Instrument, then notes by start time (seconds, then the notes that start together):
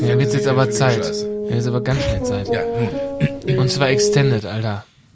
tuba
0.00 G#3
1.96 C#4
2.20 B3
2.47 A#3
2.92 C#4
3.45 F#3
3.89 G#3